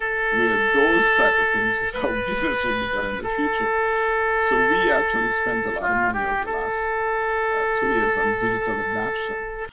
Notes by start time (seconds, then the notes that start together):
0.00 A4
1.93 B4
3.23 A4
5.81 F4
6.13 G4
6.45 A4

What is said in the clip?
where those type of things is how business will be done in the future. So we actually spent a lot of money over the last uh, two years on digital adaptation,